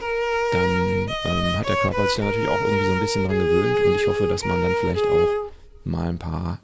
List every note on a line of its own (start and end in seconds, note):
0.00 1.07 A#4
1.07 1.62 D#5
1.63 1.90 C#5
1.91 2.18 B4
2.21 3.28 A#4
3.28 4.38 G#4
4.41 4.93 A#4
4.93 5.48 G#4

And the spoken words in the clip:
dann ähm, hat der Körper sich dann natürlich auch irgendwie so ein bisschen dran gewöhnt und ich hoffe, dass man dann vielleicht auch mal ein paar